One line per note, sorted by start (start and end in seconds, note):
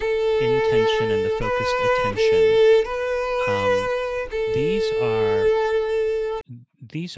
0.00 1.41 A4
1.41 2.12 B4
2.16 2.84 A4
2.84 4.27 B4
4.30 6.41 A4